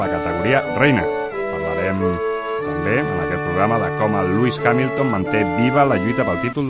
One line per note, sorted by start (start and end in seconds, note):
0.00 0.33 D4
0.00 0.65 A4
0.00 0.98 D5
0.00 1.31 F#5
0.34 0.65 C#4
0.65 0.98 B3
0.65 1.30 D4
0.98 1.32 A3
0.98 1.30 C#5
1.31 1.97 G3
1.31 2.63 E4
1.31 1.96 B4
1.31 1.96 E5
1.96 2.59 A3
1.96 6.52 A4
1.96 2.61 C#5
2.59 4.54 D3
2.59 4.58 F#4
2.59 4.56 D5
4.57 5.22 A3
4.57 5.23 C#4
4.57 5.22 E5
5.24 5.88 D4
5.24 5.89 F5
5.88 6.53 C4
5.88 6.53 E4
5.88 6.53 E5